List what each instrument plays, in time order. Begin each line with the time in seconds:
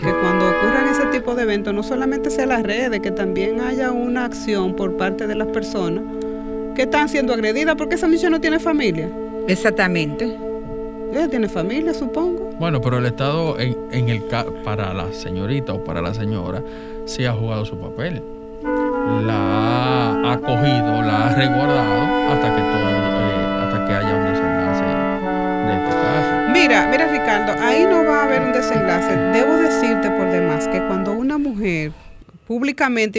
0.00 bassoon B3, clarinet E4, oboe G#4, flute D5
0.59 clarinet D4
1.20 bassoon A3, clarinet C#4, oboe A4, flute E5
18.61 bassoon B3, clarinet D4
18.91 clarinet C#4
19.21 bassoon C#4, clarinet E4
19.80 bassoon A3, clarinet C#4
20.40 bassoon D4, clarinet D4, flute F#5
20.99 bassoon C#4
21.61 bassoon B3, oboe B4
22.22 bassoon A3
22.80 bassoon G3, flute E5
24.01 bassoon A3, clarinet C#4, oboe A4
24.64 bassoon G3
25.19 bassoon F#3, clarinet D4, flute F#5
25.83 bassoon E3
26.43 bassoon D3
27.61 bassoon A3, flute E5
28.80 clarinet C#4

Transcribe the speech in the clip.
que cuando ocurran ese tipo de eventos, no solamente sea las redes, que también haya una acción por parte de las personas que están siendo agredidas, porque esa muchacha no tiene familia. Exactamente. Ella tiene familia, supongo. Bueno, pero el Estado, en, en el ca- para la señorita o para la señora, sí ha jugado su papel. La ha acogido, la ha resguardado hasta que todo, eh, hasta que haya un desenlace de este caso. Mira, mira Ricardo, ahí no va a haber un desenlace. Debo decirte por demás que cuando una mujer públicamente,